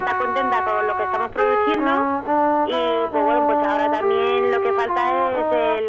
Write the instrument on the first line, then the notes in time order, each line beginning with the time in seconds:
trombone
0.00 F#4
1.37 G#4
1.78 C#4
2.26 D4
2.69 E4
3.11 D4
4.00 G4
4.87 F4
5.36 D#4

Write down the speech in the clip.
está contenta con lo que estamos produciendo y pues bueno, pues ahora también lo que falta es el